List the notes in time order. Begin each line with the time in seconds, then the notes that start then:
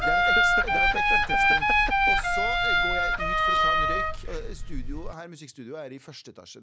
0.00 F5
0.67 G5
0.94 G#5
1.29 G5
1.60 G#5
1.90 G5
2.23 F5
3.18 D#5